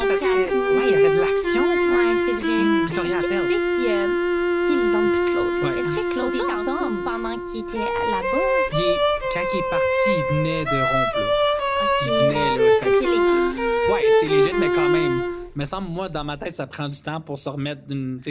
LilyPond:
\new Staff \with { instrumentName = "violin" } { \time 4/4 \tempo 4 = 124 g'8 fis'8 g'2 f'4~ | f'4 e'4 f'2~ | f'1~ | f'1 |
ais'4 c''4 d''4 c''4~ | c''2 e''4 d''4 | cis''4 d''8 ais'8 a'8 g'8 f'4 | ais'4 a'8 g'8 f'2 | }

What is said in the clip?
sont Ça prêts à serait, tout. ouais, il y aurait de l'action. Ouais, c'est vrai. Puis t'as rien à perdre. tu sais si, euh, tu sais, Lisande puis Claude, Ouais. est-ce que Claude était en ensemble? couple pendant qu'il était là-bas? Il est, quand il est parti, il venait de rompre, là. OK. Il venait, là, c'est legit. Ouais, c'est legit, mais quand même. Me semble, moi, dans ma tête, ça prend du temps pour se remettre d'une, tu